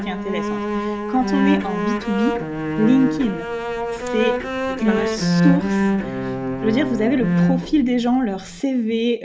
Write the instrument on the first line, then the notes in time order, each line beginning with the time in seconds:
cello
0.00 G#3
1.20 G3
1.62 G#3
2.01 A#3
2.40 D#3
3.23 A#3
3.99 B3
4.42 C4
4.78 A3
5.20 F3
5.60 G3
6.02 C3
7.20 F3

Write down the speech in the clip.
qui est intéressante. Quand on est en B2B, LinkedIn, c'est une source. Je veux dire, vous avez le profil des gens, leur CV,